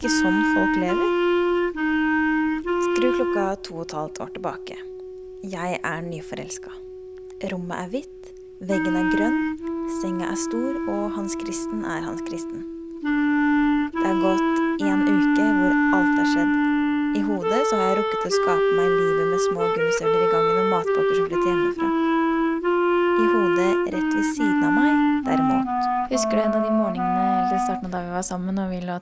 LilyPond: \new Staff \with { instrumentName = "clarinet" } { \time 4/4 \tempo 4 = 69 dis'4 f'4 dis'4 f'4 | fis'1~ | fis'2 dis'4 e'4~ | e'2. d'4 |
e'4 d'2. | a'4 g'4. a'16 ais'16 a'4 | g'8 f'8 e'4 f'4. dis'8 | d'4 c'8 b8 a4 b4 | }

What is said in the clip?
ikke sånn folk lever? Skru klokka to og et halvt år tilbake. Jeg er nyforelska. Rommet er hvitt, veggen er grønn, senga er stor, og Hans Kristen er Hans Kristen. Det har gått en uke hvor alt er skjedd. I hodet så har jeg rukket å skape meg livet med små gummistøvler i gangen og matpakker som flytter hjemmefra. I hodet rett ved siden av meg, derimot. Husker du en av de morgenene eller starten av da vi var sammen og vi lå